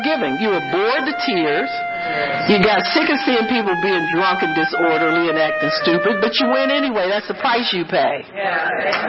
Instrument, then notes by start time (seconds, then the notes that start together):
trumpet
0.00 G5
1.10 F5
3.11 G5
3.66 G#5
4.16 G5
4.72 F5
5.26 D#5
5.79 D5
6.37 D#5